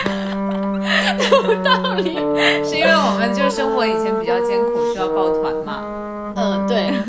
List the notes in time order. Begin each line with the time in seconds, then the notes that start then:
0.03 G3
1.41 F#3
2.12 D3
2.82 G3
3.55 A3
4.24 A#3
4.96 D#3
5.64 G#3
6.34 G3